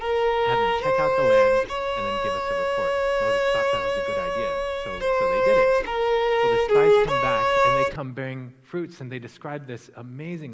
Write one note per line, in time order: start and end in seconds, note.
0.00 0.82 A#4
0.82 1.65 C5
1.68 5.00 C#5
5.00 5.83 C5
5.86 6.69 A#4
6.69 7.07 G#4
7.07 7.91 C#5